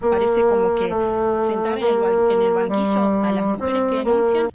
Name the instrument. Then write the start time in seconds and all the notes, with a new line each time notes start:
bassoon
0.01 A#3
0.89 A3
1.80 A#3
2.68 G3
3.59 C4
4.04 A#3